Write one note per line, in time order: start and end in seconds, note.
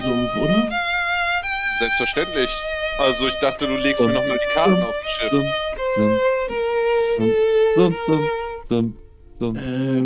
0.00 0.70 D#5
0.70 1.42 F5
1.42 2.13 G5
2.13 3.58 D#5
3.59 5.02 D5
5.02 5.75 D#5
5.77 6.48 C5
6.48 7.19 A#4
7.19 7.90 A4
7.90 8.62 A#4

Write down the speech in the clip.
Sumpf, oder? Selbstverständlich. Also ich dachte, du legst Um, mir nochmal die Karten um, auf dem Schiff. Sumpf, Sumpf, Sumpf, Sumpf, Sumpf, Sumpf, Sumpf, Ähm,